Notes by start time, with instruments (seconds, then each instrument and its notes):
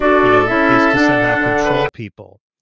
0.00 bassoon D4, clarinet F#4, oboe A4, flute D5
0.46 bassoon C#4, clarinet E4, flute E5
0.92 clarinet D4, bassoon D4, flute F#5
1.40 bassoon D3
1.64 oboe B4